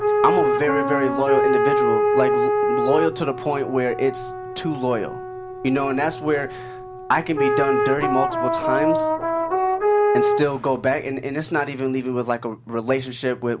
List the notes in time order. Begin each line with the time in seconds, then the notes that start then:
0.00 G#4
0.65 C#4
1.26 G#4
3.09 F#4
7.36 G#4
8.01 F#4
8.31 E4
8.61 D#4
9.19 E4
9.50 F#4
9.80 G#4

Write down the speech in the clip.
I'm a very, very loyal individual. Like l- loyal to the point where it's too loyal. You know, and that's where I can be done dirty multiple times and still go back and, and it's not even leaving with like a relationship with,